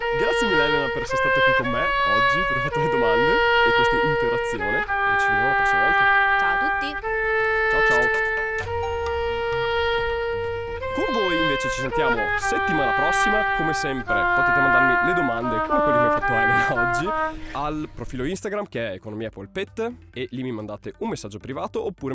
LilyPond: \new Staff \with { instrumentName = "oboe" } { \time 4/4 \tempo 4 = 111 ais'2 c''4 cis''4~ | cis''4 ais'2.~ | ais'8 gis'8 g'2.~ | g'4 a'2. |
ais'1 | c''2 ais'8 gis'8 g'4~ | g'2 f'2~ | f'8 dis'8 d'4 g'4 f'8 dis'8 | }